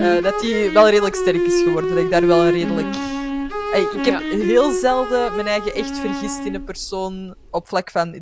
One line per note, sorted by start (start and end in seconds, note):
0.00 0.23 F4
0.23 0.45 G#4
0.46 0.64 A#4
0.64 0.87 D#4
0.92 1.13 G#4
1.13 1.34 F#4
1.34 1.77 F4
1.77 2.11 F#4
2.14 2.59 F4
2.59 3.49 C#4
3.50 3.95 G#4
3.95 4.17 C#4
4.17 4.40 D#4
4.40 4.60 F4
4.60 4.82 F#4
4.86 5.75 G#4
5.75 6.65 C#4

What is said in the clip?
eh, dat die wel redelijk sterk is geworden. Dat ik daar wel een redelijk... Mhm. Ik heb heel zelden mijn eigen echt vergist in een persoon op vlak van ik